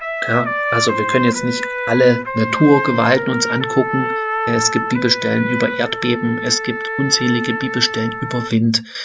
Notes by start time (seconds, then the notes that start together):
0.00 E5
0.45 D5
0.88 C5
1.34 B4
2.25 C5
3.15 A#4
3.59 A4
4.94 B4
5.84 A4